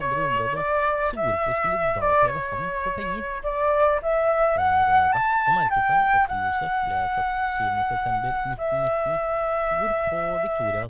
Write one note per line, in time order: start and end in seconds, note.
0.00 0.55 C#5
0.55 1.12 D5
1.15 2.00 E5
2.00 2.27 D5
2.27 3.42 C#5
3.43 4.00 D5
4.02 4.57 E5
4.57 5.12 F#5
5.12 5.69 A5
5.70 6.27 G5
6.28 8.56 F#5
8.57 10.86 E5